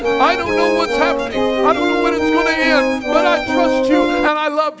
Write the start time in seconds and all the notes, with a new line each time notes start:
0.00 A#3 C#4 A#4 G5
0.44 G#3 D#4 C5 G#5
0.83 A#3 C#4 G5
0.90 C#5
1.18 F5
1.30 C4 G#4 C5 D#5
1.53 G4
1.70 D4 F4 A#4 F5
2.16 D#4 G5
2.55 C4 C5 G#5
3.00 B3 D4 D5 G5
3.43 C4 D#4 C5
3.88 D4 F4 F5
4.11 B4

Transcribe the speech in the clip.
I don't know what's happening. I don't know when it's going to end, but I trust you and I love